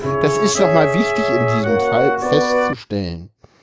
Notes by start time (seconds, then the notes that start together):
0.00 C#3 E4 G#4 C#5
0.54 C#4 G#4 C#5 E5
1.63 A#3 F#4 F#5
2.20 B3 B4 D5